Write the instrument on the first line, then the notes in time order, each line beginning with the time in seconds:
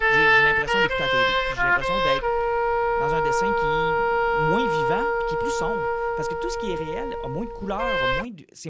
oboe
0.00 A4
0.66 A#4
0.89 C5
1.56 F4
1.80 C5
2.22 A#4
7.78 C5